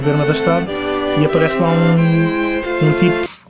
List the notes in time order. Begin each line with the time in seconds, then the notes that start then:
0.00 A3 C4 A4 F#5
0.66 B3 D4 G4 D5
1.28 C4 E5
1.65 D4 F5
1.94 G#3 E4 C5 G5
2.63 A3 F4 F5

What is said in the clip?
berma da estrada e aparece lá um, um tipo,